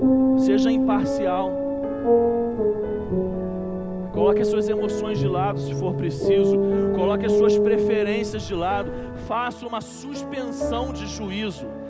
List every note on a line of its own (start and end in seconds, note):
0.00 1.01 C4
1.01 2.04 C#4
2.04 2.55 A#3
2.57 3.08 G#3
3.10 4.13 F#3
4.14 5.16 G#3
5.16 6.19 C#3
6.23 7.24 G3
7.24 8.27 G#3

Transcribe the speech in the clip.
seja imparcial. Coloque as suas emoções de lado se for preciso. Coloque as suas preferências de lado. Faça uma suspensão de juízo.